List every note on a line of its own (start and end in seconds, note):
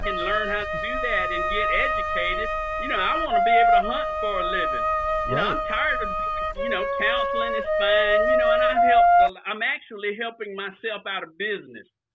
0.01 3.28 D#5
3.29 3.81 F5
3.81 6.54 D#5
6.56 7.64 C#5
7.64 8.73 D#5
8.74 9.28 F5